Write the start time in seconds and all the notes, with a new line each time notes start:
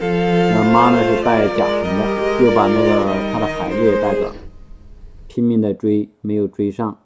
0.00 F3 F4 A4 F5
0.63 A3 C5
1.22 A#3 A#4 D5
1.54 G#3
1.83 G3 G4 D#5
2.19 G#3
2.45 A#3 F4 D5
2.75 G#3
3.07 G3 D#4 D#5
3.35 D#3
3.70 G#3 C5
4.01 G#4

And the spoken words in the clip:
然后妈呢是拜假神的，又把那个他的孩子也带走了，拼命的追，没有追上。